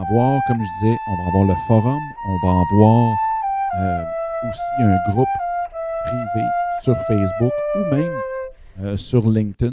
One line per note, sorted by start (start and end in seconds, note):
0.00 0.57 G5
0.57 2.15 A5
2.15 2.85 A#5
2.85 3.42 A5
3.42 3.70 G5
3.70 3.97 F5
3.97 4.55 E5
4.56 5.13 F5
5.14 5.39 G5
5.39 5.67 F5
5.72 6.24 E5
6.24 6.81 F5
6.84 7.41 E5
7.41 7.96 D5
7.96 8.53 C5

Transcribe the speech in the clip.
avoir, comme je disais, on va avoir le forum, on va avoir aussi un groupe privé sur Facebook ou même euh, sur LinkedIn.